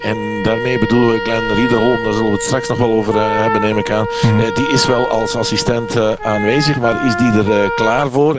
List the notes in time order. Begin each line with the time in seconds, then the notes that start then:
0.00 A#4
3.09 A4
3.69 A#4
6.19 G#4
6.80 F4
7.44 A#4